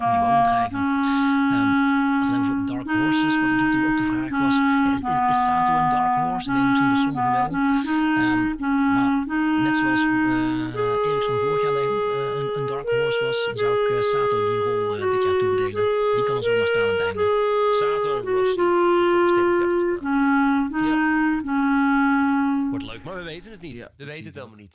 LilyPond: \new Staff \with { instrumentName = "clarinet" } { \time 4/4 \tempo 4 = 84 ais4 cis'2. | dis'2 cis'4 b4~ | b4 cis'4 b8 cis'8 dis'4 | cis'4 dis'2 gis'4~ |
gis'2 ais'4 gis'4~ | gis'4 fis'4 gis'4 ais'4 | gis'4. fis'8 f'2 | cis'4 dis'4 cis'2 | }